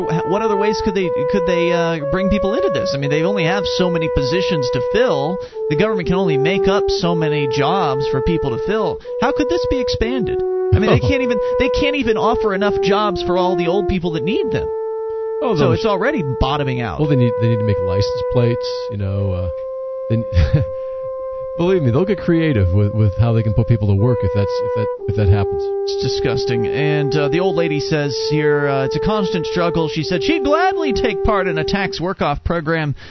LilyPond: \new Staff \with { instrumentName = "horn" } { \time 4/4 \tempo 4 = 60 a'4 b'4 cis''4 b'4~ | b'4. a'8 g'4 a'4~ | a'4 b'4 fis'4 b'4 | a'8 g'8 f'4 a'2~ |
a'4 b'2 c''4~ | c''1 | b'4 g'2. | a'2 g'2 | }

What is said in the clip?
What other ways could they could they uh, bring people into this? I mean, they only have so many positions to fill. The government can only make up so many jobs for people to fill. How could this be expanded? I mean, they can't even they can't even offer enough jobs for all the old people that need them. Oh, so it's already bottoming out. Well, they need they need to make license plates. You know, uh, they, believe me, they'll get creative with with how they can put people to work if that's if that if that happens. It's disgusting. And uh, the old lady says here uh, it's a constant struggle. She said she'd gladly take part in a tax work off program